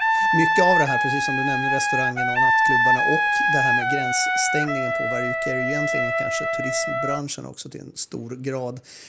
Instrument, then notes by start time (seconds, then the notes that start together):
trumpet
0.00 A5
0.86 G#5
2.15 F#5
2.35 A5
2.97 G#5
3.81 F#5
4.66 E5